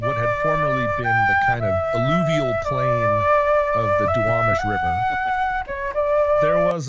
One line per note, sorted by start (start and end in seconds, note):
0.01 1.03 D5
1.03 1.55 G5
1.59 2.64 E5
2.64 4.07 D5
4.07 4.58 E5
4.58 5.63 F#5
5.67 5.93 C#5
5.94 6.71 D5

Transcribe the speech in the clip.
what had formerly been the kind of alluvial plain of the Duwamish River Oh my God. there was